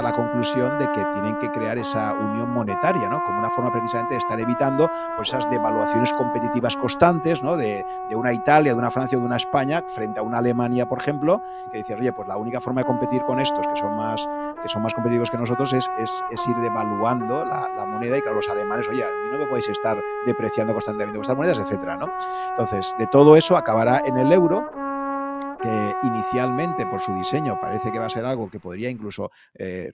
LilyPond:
\new Staff \with { instrumentName = "trombone" } { \time 4/4 \tempo 4 = 68 d'2 cis'4 f'4~ | f'4 e'4 d'4. cis'8 | fis'1~ | fis'2~ fis'8 d'4.~ |
d'8 e'4 fis'4 f'4 fis'8~ | fis'8 gis'2.~ gis'8 | cis'4 fis'4. e'8 d'4 | cis'4 fis'2. | }